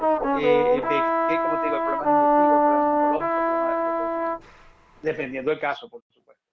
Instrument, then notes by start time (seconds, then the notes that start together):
trombone
0.00 D#4
0.23 C#4
0.41 B3
0.82 E4
2.03 D4
3.20 E4